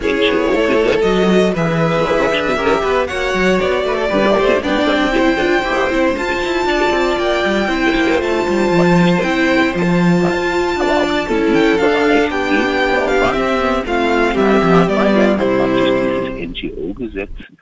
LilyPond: <<
  \new Staff \with { instrumentName = "violin" } { \time 4/4 \tempo 4 = 117 cis''2 dis''4 e''4~ | e''2 fis''4 d''4~ | d''4 g''2. | a''2 g''2 |
a''2 g''4 a''4~ | a''2~ a''8 g''8 f''4 | g''4. f''8 e''4 f''4 | e''4 d''4 c''2 | }
  \new Staff \with { instrumentName = "violin" } { \time 4/4 gis'4 a'2 b'4~ | b'4 ais'8 b'8 cis''4. b'16 a'16 | b'8 c''8 d''4 c''2~ | c''4 d''2 c''4~ |
c''1~ | c''4 d''4 a'2 | g'2. f'4 | g'4. f'8 e'2 | }
  \new Staff \with { instrumentName = "viola" } { \time 4/4 e'2 fis'4 gis'4~ | gis'4 g'4 fis'2 | g'4 d'4 e'8 f'8 g'8 e'8 | f'2. e'4 |
f'2 e'4 f'4~ | f'2 e'4 d'4~ | d'2 c'8 b8 c'4~ | c'4 b4 g2 | }
  \new Staff \with { instrumentName = "cello" } { \time 4/4 cis'8 b8 a4 fis4 e4 | e'8 d'8 cis'8 b8 ais8 fis8 b8 a8 | g8 a8 b8 c'4 d'8 e'8 c'8 | f'8 e'8 d'8 c'8 ais8 g8 c'8 ais8 |
a8 g8 f4 c'4 f4 | f'4 d'4 cis'4 d'4 | b2 c'4 a4 | g8 f8 g4 c2 | }
>>